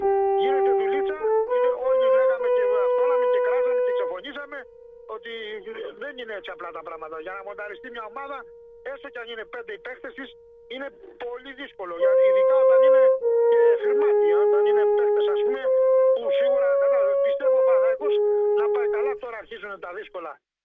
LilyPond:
\new Staff \with { instrumentName = "horn" } { \time 4/4 \tempo 4 = 100 g'2 a'8 b'8 c''4 | b'2. ais'4~ | ais'1~ | ais'1~ |
ais'1 | c''2 ais'4 gis'4~ | gis'2 c''4 cis''4~ | cis''4 c''4 gis'2 | }